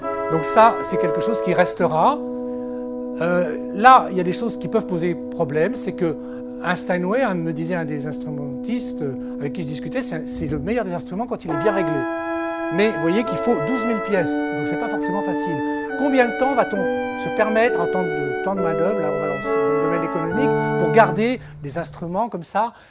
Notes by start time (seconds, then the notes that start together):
0.00 C#4 E4 G#4 E5
0.88 A3 C#5 F#5
1.75 B3 D#4 B4
11.47 E4 G#5
13.23 C#4 A4 E5
14.11 D4 F#5
15.01 A5
15.88 C#4 F#5
16.74 B3 B4 G5
17.63 A3 F#4 F#5
18.54 G3 B4 E5
19.40 A3 C#4 A4
20.29 D3 A3 F#5